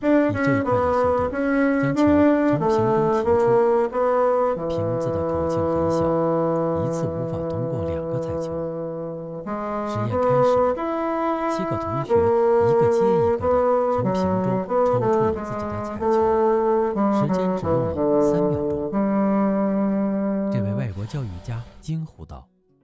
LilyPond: \new Staff \with { instrumentName = "bassoon" } { \time 4/4 \tempo 4 = 92 d'8 cis'8 b4 cis'4 d'4 | a4 ais4 b4 e4~ | e1~ | e2~ e8 gis4 b8~ |
b8 e'2 ais4.~ | ais8 b4 fis4 b8 a8 gis8~ | gis8 a4. g8 fis8 e8 d8~ | d4 g2. | }